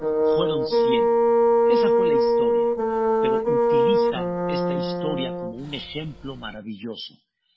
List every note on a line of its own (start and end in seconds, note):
0.00 0.69 D#3
0.69 2.76 A#3
2.76 3.43 A3
3.43 4.13 A#3
4.14 5.53 F3